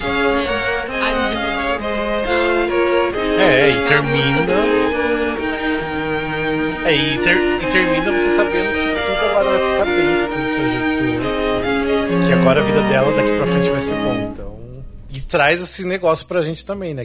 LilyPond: <<
  \new Staff \with { instrumentName = "violin" } { \time 4/4 \tempo 4 = 134 f''4 fis''4 gis''8 fis''8 f''4 | dis''4 f''4 cis''4 dis''4 | f''4 g''4 gis''2 | g''2.~ g''8 gis''8 |
ais''4 gis''2 g''4 | f''4 dis''4 f''4 g''4~ | g''4 dis''4 f''8 dis''8 cis''4 | dis''4 c''4 cis''4 dis''4 | }
  \new Staff \with { instrumentName = "violin" } { \time 4/4 cis''2 dis''4. cis''8 | c''2 ais'4 gis'4~ | gis'4 ais'4 gis'4 ais'4~ | ais'1~ |
ais'4 c''4 ais'4. dis''8 | d''4 c''4 ais'2~ | ais'4 gis'2. | ais'4 gis'2. | }
  \new Staff \with { instrumentName = "viola" } { \time 4/4 gis'4 ais'4 gis'2~ | gis'4 f'2 dis'4 | cis'2 dis'4 ais4 | dis'1 |
f'4 dis'4 f'4 dis'8 ais'8~ | ais'8 gis'8 g'4 f'4 dis'4~ | dis'2 cis'4. c'8 | ais4 dis'4 cis'2 | }
  \new Staff \with { instrumentName = "cello" } { \time 4/4 cis'4 ais4 c'4 cis'4 | gis4 a4 ais4 c'4 | cis'4 ais4 c'4 d'4 | dis'4 dis2 dis'4 |
d'4 c'4 d'4 dis'4 | ais4 c'4 d'4 dis'4~ | dis'4 c'4 cis'4 f4 | g4 gis4 f8 cis8 gis,4 | }
>>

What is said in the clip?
Sim. né, áreas de mudança do final. É, e música termina. do coro, é incrível. É, e, ter- e termina você sabendo que tudo agora vai ficar bem, que tudo se ajeitou, É. que, que agora a vida dela daqui pra frente vai ser bom. Então. E traz esse negócio pra gente também, né?